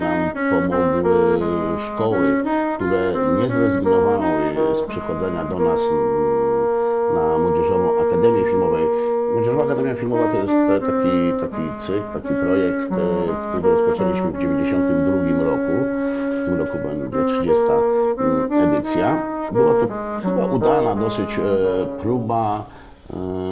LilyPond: \new Staff \with { instrumentName = "bassoon" } { \time 4/4 \tempo 4 = 86 dis'8 cis'8 c'8 ais8 gis4 cis'8 dis'8 | f'8 c'8 cis'8 ais8 dis'8 dis8 gis4 | ais1~ | ais2~ ais8 dis'8 d'8 c'8~ |
c'8 gis4 cis'4 fis8 gis8 ais8 | fis8 cis'2.~ cis'8~ | cis'8 c'8 ais4 c'8 d'8 dis'4 | ais8 gis8 fis8 dis8 gis4 cis4 | }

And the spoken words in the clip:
nam pomogły szkoły, które nie zrezygnowały z przychodzenia do nas mm, na Młodzieżową Akademię Filmową. Młodzieżowa Akademia Filmowa to jest taki, taki cykl, taki projekt, e, który rozpoczęliśmy w 1992 roku. W tym roku będzie 30 mm, edycja. Była to chyba udana dosyć e, próba e,